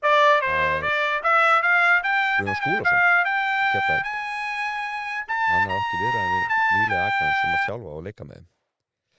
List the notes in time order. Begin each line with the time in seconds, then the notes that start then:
0.02 D5
0.41 C5
0.81 D5
1.23 E5
1.62 F5
2.03 G5
2.45 G#5
2.61 G5
2.84 F5
3.24 G5
4.03 G#5
5.27 A5
5.69 A#5
6.49 A5
6.89 G5